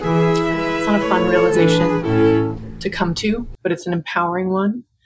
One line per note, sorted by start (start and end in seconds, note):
0.00 0.53 E3
0.00 1.55 E4
0.00 0.51 G#4
0.00 1.01 E5
0.52 1.02 G#3
0.52 1.26 B4
1.01 1.53 A3
1.01 1.52 C#5
1.26 1.77 A4
1.53 2.04 E3
1.53 2.03 D4
1.53 2.03 B4
1.78 2.03 G#4
2.03 2.55 A2
2.03 2.53 C#4
2.03 2.54 E4
2.03 2.54 A4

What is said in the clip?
it's not a fun realization to come to, but it's an empowering one,